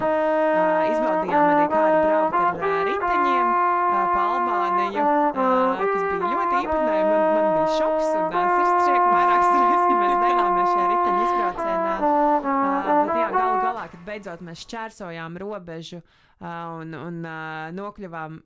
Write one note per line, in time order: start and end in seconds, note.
0.00 1.27 D#4
1.30 1.69 D4
1.69 2.32 D#4
2.32 2.53 F4
2.61 3.00 G4
3.00 4.93 F4
4.94 5.34 D4
5.34 5.77 C4
5.78 6.21 G4
6.21 6.64 F4
6.64 8.33 D#4
8.33 11.54 F4
11.56 11.99 E4
11.99 12.41 D4
12.41 12.84 C#4
12.86 13.07 D4
13.07 13.28 E4
13.32 13.75 F#4